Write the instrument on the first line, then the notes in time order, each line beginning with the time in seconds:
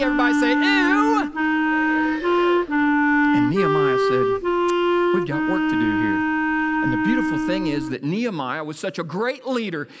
clarinet
0.00 D4
1.32 D#4
2.20 F4
2.67 D4
3.52 G4
4.41 F4
5.27 D#4